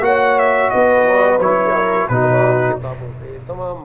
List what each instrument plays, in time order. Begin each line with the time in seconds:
0.00 tuba A#3, trombone F#4, horn C#5, trumpet F#5
0.38 trumpet E5
0.70 tuba B3, horn B4, trumpet D#5
1.39 tuba F#3, trombone E4, trumpet C#5
1.74 horn A#4
2.08 tuba B2, trombone D#4, horn F#4, trumpet B4